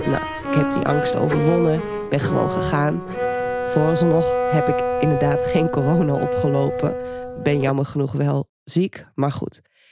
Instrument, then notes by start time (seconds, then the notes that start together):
double bass
0.00 D#4
0.43 C#4
0.86 B3
1.33 A#3
1.78 G#3
2.26 F#3
3.13 B3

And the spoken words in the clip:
Nou, ik heb die angst overwonnen. Ik ben gewoon gegaan. Vooralsnog heb ik inderdaad geen corona opgelopen. Ben jammer genoeg wel ziek, maar goed.